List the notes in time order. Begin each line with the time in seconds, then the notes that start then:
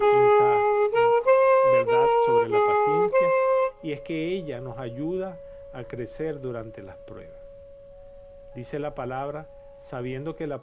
0.00 G#4
0.91 A#4
1.25 C5
1.85 A#4
2.48 G#4
3.11 C5
3.71 C#5